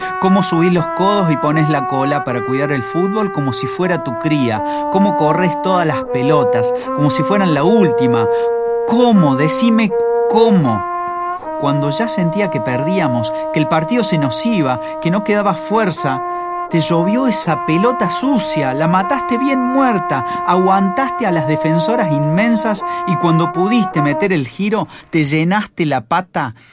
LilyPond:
\new Staff \with { instrumentName = "trombone" } { \time 4/4 \tempo 4 = 79 fis'4 e'4 fis'4 g'4~ | g'4 e'4 d'4.~ d'16 c'16 | b4 c'4 ais2 | c'4 ais4 f'4 dis'4~ |
dis'1~ | dis'4 f'4 dis'4 f'4 | dis'4 f'2. | dis'2 f'4 fis'8 f'16 dis'16 | }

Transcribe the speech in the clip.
Cómo subís los codos y pones la cola para cuidar el fútbol como si fuera tu cría. Cómo corres todas las pelotas como si fueran la última. ¿Cómo? Decime cómo. Cuando ya sentía que perdíamos, que el partido se nos iba, que no quedaba fuerza, te llovió esa pelota sucia, la mataste bien muerta, aguantaste a las defensoras inmensas y cuando pudiste meter el giro te llenaste la pata